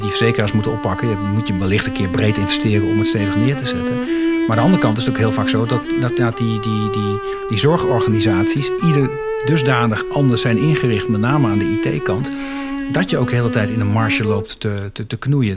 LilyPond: \new Staff \with { instrumentName = "viola" } { \time 4/4 \tempo 4 = 133 g'4 d'2. | c'4 d'4 e'4 d'8. c'16 | b4 e'4 d'4 c'4~ | c'8 d'8 e'8 f'8 g'2~ |
g'4 fis'4 e'4 fis'8 g'8 | a'2 fis'2~ | fis'4 e'4. fis'8 cis'4~ | cis'4 b2 cis'8 a8 | }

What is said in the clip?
die verzekeraars moeten oppakken. Je moet je wellicht een keer breed investeren om het stevig neer te zetten. Maar aan de andere kant is het ook heel vaak zo dat, dat, dat die, die, die, die zorgorganisaties ieder dusdanig anders zijn ingericht, met name aan de IT-kant dat je ook de hele tijd in een marge loopt te, te, te knoeien.